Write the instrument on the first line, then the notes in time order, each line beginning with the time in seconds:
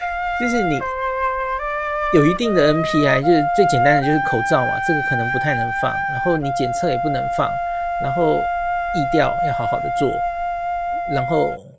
flute
0.00 F5
0.80 C5
1.58 D5
2.41 D#5
3.21 F5
4.00 G5
6.41 F5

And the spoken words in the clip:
就是你 有一定的 NPI，就是最简单的就是口罩嘛，这个可能不太能放，然后你检测也不能放，然后疫调要好好的做，然后